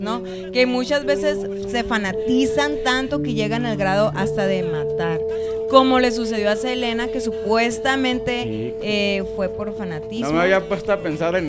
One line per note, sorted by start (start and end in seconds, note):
0.00 1.01 F#3
1.01 2.05 G3
2.10 3.08 A3
3.08 4.12 D3
4.16 11.39 A3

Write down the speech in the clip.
¿no? Que muchas veces se fanatizan tanto que llegan al grado hasta de matar. Como le sucedió a Selena, que supuestamente Sí. eh, fue por fanatismo. No me había puesto a pensar en